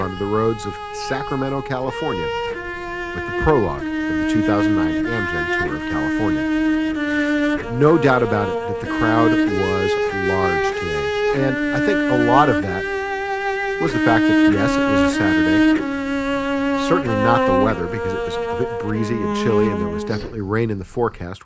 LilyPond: \new Staff \with { instrumentName = "cello" } { \time 4/4 \tempo 4 = 95 gis'2. ais'4 | f'2 dis'2 | f'4 dis'2 d'4 | ais2 dis'4 gis'4 |
g'4 gis'4 d'2 | g'2 dis'4 cis'4 | dis'4 cis'2 c'4 | ais2 gis2 | }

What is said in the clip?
onto the roads of Sacramento, California, with the prologue of the 2009 Amgen Tour of California. No doubt about it that the crowd was large today. And I think a lot of that was the fact that, yes, it was a Saturday. Certainly not the weather because it was a bit breezy and chilly, and there was definitely rain in the forecast,